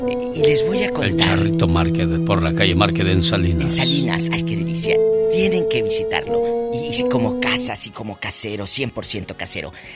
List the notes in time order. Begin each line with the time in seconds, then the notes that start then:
0.00 B3
0.38 A3
0.71 B3
1.08 E3
4.82 A3
6.26 A#3
6.96 B3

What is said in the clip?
Y les voy a El contar. charrito Market por la calle Market en Salinas. En Salinas, ay, qué delicia. Tienen que visitarlo. Y, como casa, así como casero, 100% casero.